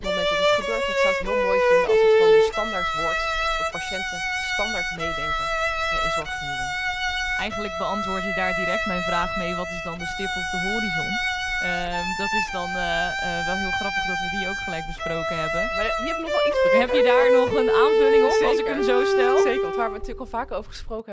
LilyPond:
\new Staff \with { instrumentName = "violin" } { \time 4/4 \tempo 4 = 96 d''4 cis''4 b'4 a'4 | e''2 fis''2 | e''2 fis''2 | e''1 |
fis''2. a''4 | g''1 | e''2 d''8 c''8 b'4 | a'2 g'2 | }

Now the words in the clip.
moment dat het gebeurt. En ik zou het heel mooi vinden als dat gewoon de standaard wordt, dat patiënten standaard meedenken uh, in zorgvernieuwing. Eigenlijk beantwoord je daar direct mijn vraag mee: wat is dan de stip op de horizon? Um, dat is dan uh, uh, wel heel grappig dat we die ook gelijk besproken hebben. Maar die heb ik nog wel iets breder. Heb je daar nog een aanvulling op, Zeker. als ik hem zo stel? Zeker, want waar we natuurlijk al vaak over gesproken